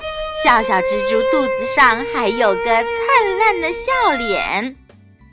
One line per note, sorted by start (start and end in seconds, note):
0.00 0.58 D#5
0.58 1.78 C5
1.78 3.88 A#4
3.89 4.49 F5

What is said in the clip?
笑笑蜘蛛肚子上还有个灿烂的笑脸。